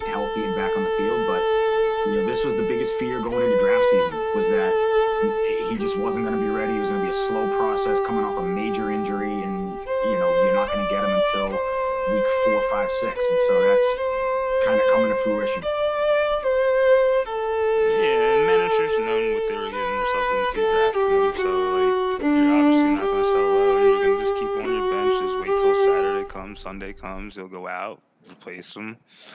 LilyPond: \new Staff \with { instrumentName = "violin" } { \time 4/4 \tempo 4 = 73 a'1 | b'4 a'2 g'4~ | g'1 | c''4 d''4 c''2 |
b'4 c''2 d''4 | c''4 a'2. | b'4 a'8 g'8 fis'4 d'4 | g'2 fis'4 g'4 | }